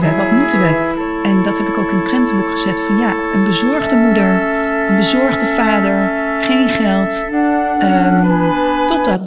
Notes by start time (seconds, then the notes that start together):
0.00 F#3 E4 G#4 E5
0.51 E3
0.96 A3 A4 C#5
3.77 C#4 E5
7.28 D4 F#5
7.77 C#4
8.22 B3 B4 G#5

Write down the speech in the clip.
we, wat moeten we? En dat heb ik ook in het prentenboek gezet. Van ja, een bezorgde moeder, een bezorgde vader, geen geld. Ehm, totdat